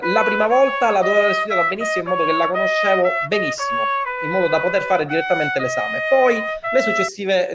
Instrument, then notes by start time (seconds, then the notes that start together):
trumpet
0.01 B4
0.49 C#5
1.01 D#5
1.49 E5
1.79 D#5
2.05 C#5
2.53 D#5
3.03 E5
3.32 D#5
3.58 C#5
4.05 B4
5.08 F#5
5.58 D#5
6.62 E5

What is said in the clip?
la prima volta la dovevo aver studiata benissimo in modo che la conoscevo benissimo in modo da poter fare direttamente l'esame. Poi le successive,